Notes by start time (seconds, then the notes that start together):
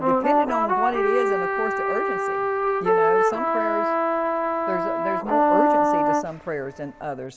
0.00 C4
0.22 D4
0.48 E4
0.69 F#4
0.94 G4
2.84 A4
3.33 E4
5.29 D4